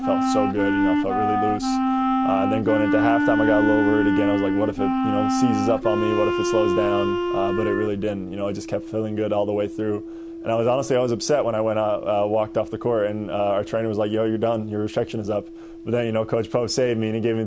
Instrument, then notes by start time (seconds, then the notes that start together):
clarinet
0.00 C4
0.54 D4
1.06 B3
1.58 C4
2.64 D4
4.75 C4
5.82 F4
7.89 E4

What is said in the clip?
felt so good. You know, I felt really loose. Uh, then going into halftime, I got a little worried again. I was like, what if it, you know, seizes up on me? What if it slows down? Uh, but it really didn't. You know, it just kept feeling good all the way through. And I was honestly, I was upset when I went out, uh, walked off the court, and uh, our trainer was like, "Yo, you're done. Your restriction is up." But then, you know, Coach Pope saved me, and he gave me